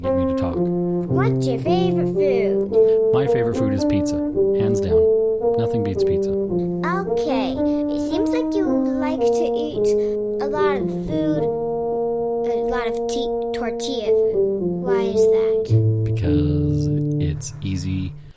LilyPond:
\new Staff \with { instrumentName = "tuba" } { \time 4/4 \tempo 4 = 111 c'4 f4 c4 f4 | g4 a4 ais8 c'8 d'4 | g4 a4 ais4 g4 | f4 ais8 c'8 d'4 dis'4 |
c'4 ais4 gis4. g8 | f8 dis8 ais2.~ | ais2 a8 g8 f8 g8 | a4 a,4 d2 | }